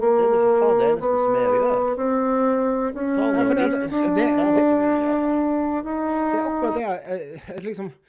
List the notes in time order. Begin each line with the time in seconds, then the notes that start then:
0.00 A#3
1.00 B3
1.96 C4
2.93 C#4
3.90 D4
5.84 D#4